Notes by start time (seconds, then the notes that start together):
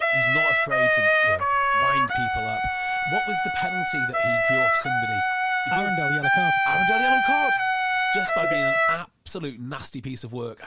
0.00 E5
0.70 D#5
1.39 C#5
2.09 F#5
4.12 E5
4.84 F#5
6.22 G5
7.58 F#5
8.28 E5